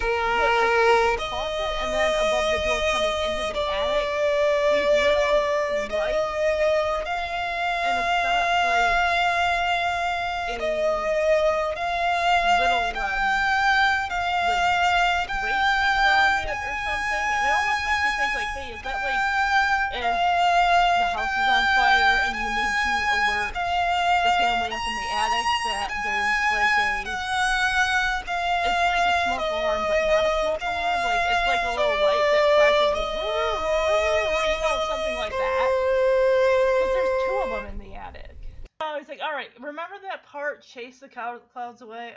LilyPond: \new Staff \with { instrumentName = "violin" } { \time 4/4 \tempo 4 = 51 ais'4 dis''2 d''4~ | d''4 dis''4 f''2~ | f''4 dis''4 f''4 g''4 | f''4 g''4 gis''2 |
g''4 f''4 g''4 gis''4 | f''4 ais''4 gis''4 fis''4 | f''4 dis''4 f''4 d''4 | dis''2 c''2 | }